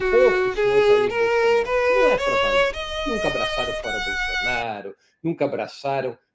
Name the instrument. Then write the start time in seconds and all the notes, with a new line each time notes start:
violin
0.00 F#4
0.56 G#4
1.09 A#4
1.65 B4
2.18 C#5
2.73 D#5
3.83 F#5